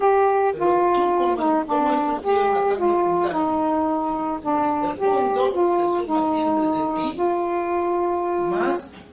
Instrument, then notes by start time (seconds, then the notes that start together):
saxophone
0.00 G4
0.56 F4
1.36 D#4
1.65 D4
2.23 G4
2.76 F4
3.30 D#4
4.41 D4
4.96 G4
5.51 F4
6.04 D#4
7.14 F4